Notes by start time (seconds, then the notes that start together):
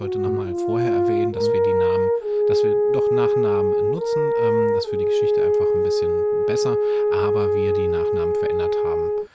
0.00 F#4
0.44 F4
1.33 A#4
2.21 G#4
3.97 A#4
4.84 G#4